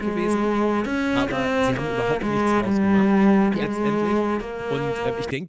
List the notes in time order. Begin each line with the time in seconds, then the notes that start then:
0.00 G#3
0.85 C#4
1.31 C4
1.76 A#3
2.22 G#3
2.64 G3
3.53 G#3
4.40 A#3